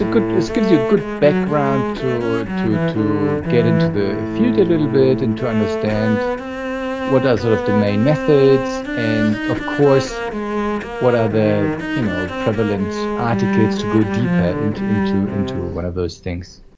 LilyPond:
\new Staff \with { instrumentName = "cello" } { \time 4/4 \tempo 4 = 122 a,4 a4 gis8 fis8 gis4 | a8 cis'8 fis8 e8 d4 e4 | a,2. a4 | b4 c'2 b4 |
c'2 d'4 dis'8 d'8 | c'8 ais8 gis4 ais4 dis4 | dis'8 d'8 c'8 ais8 gis4 g4 | gis8 g8 f8 d8 g4 c4 | }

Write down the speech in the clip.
a good. It gives you a good background to to to get into the field a little bit and to understand what are sort of the main methods, and of course, what are the you know prevalent articles to go deeper into into into one of those things.